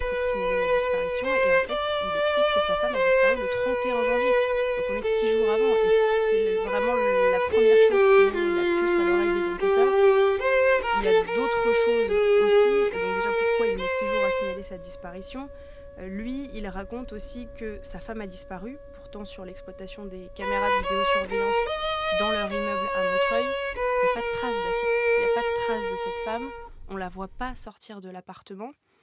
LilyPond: \new Staff \with { instrumentName = "violin" } { \time 4/4 \tempo 4 = 72 b'4. c''8 d''4. c''8 | b'2 a'2 | b'4 a'8 g'8 f'4. g'8~ | g'8 c''8 ais'16 a'16 ais'4 gis'4 ais'8~ |
ais'8 c''4 cis''2~ cis''8~ | cis''1~ | cis''8 b'8 cis''8 ais'8 dis''4 cis''4~ | cis''8 b'8 ais'2. | }